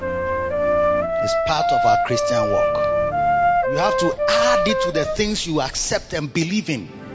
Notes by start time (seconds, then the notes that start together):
0.00 C5
0.50 D5
1.01 E5
1.55 F5
2.08 D5
3.11 F5
3.62 C5
4.17 D5
4.66 C5
4.93 D5
5.03 D#5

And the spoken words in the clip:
It's part of our Christian walk. You have to add it to the things you accept and believe in